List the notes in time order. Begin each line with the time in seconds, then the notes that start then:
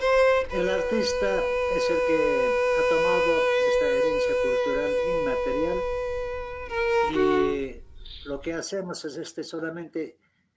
0.00 C5
0.49 B4
6.68 A#4
7.14 F#4